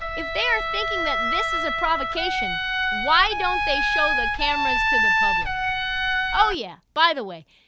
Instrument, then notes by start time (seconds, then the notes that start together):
oboe
0.00 E5
2.17 F#5
3.30 G#5
4.38 A5
5.44 F#5